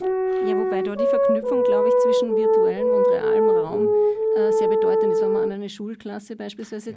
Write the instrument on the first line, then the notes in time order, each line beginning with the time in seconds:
horn
0.00 F#4
0.95 C#5
1.42 B4
2.27 A4
2.76 B4
3.20 A4
3.69 G#4
4.14 A4